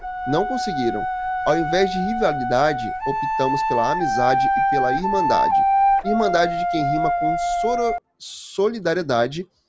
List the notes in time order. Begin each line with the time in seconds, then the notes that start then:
0.00 F#5
3.00 A5
4.00 G5
5.01 A5
5.50 G5
6.03 F5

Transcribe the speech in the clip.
Não conseguiram. Ao invés de rivalidade, optamos pela amizade e pela irmandade. Irmandade de quem rima com soro- solidariedade